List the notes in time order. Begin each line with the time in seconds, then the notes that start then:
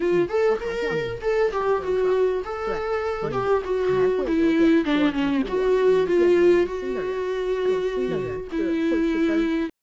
0.00 F4
0.28 A4
0.60 A#4
1.21 A4
1.52 G4
1.82 F#4
2.44 A4
3.32 G4
3.64 F#4
4.27 E4
4.84 D4
5.12 C#4
5.47 F#4
6.06 F4
6.66 F#4
8.51 E4